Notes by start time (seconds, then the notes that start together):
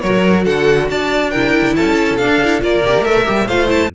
0.00 F#3 F#4 A#4 C#5
0.44 D3 A4 F#5
0.88 D4 D5 A5
1.30 E4 A#4 G5
1.76 C#4 A4 A5
2.16 D4 F5
2.43 E4
2.60 A#3 F4 A#4 D5
2.84 G4
3.04 A3 A4 E5
3.25 G3 G4
3.46 A3 F4 C5 F5
3.68 E4 A5